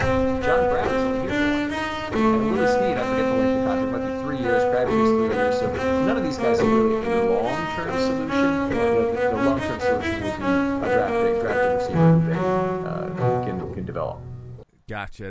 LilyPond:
\new Staff \with { instrumentName = "double bass" } { \time 4/4 \tempo 4 = 141 c'4 b4 c'4 d'4 | dis'4 a4 b4 c'4~ | c'2~ c'8 b4 a8~ | a8 b4 c'4. ais8 a8~ |
a8 ais4 dis'4 c'4 cis'8~ | cis'8 ais4 b8 cis'8 dis'8 b8 e'8 | dis'8 cis'4 b8 ais4 b4 | e4 fis2 b,4 | }